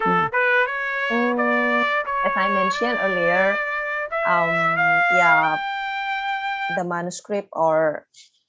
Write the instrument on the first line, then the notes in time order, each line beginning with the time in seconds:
trumpet
0.00 A4
0.32 B4
0.66 C#5
1.37 D5
2.05 C#5
2.72 D5
4.11 E5
4.77 F5
5.42 G5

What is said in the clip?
Yeah. Mm, as I mentioned earlier, um, yeah, the manuscript or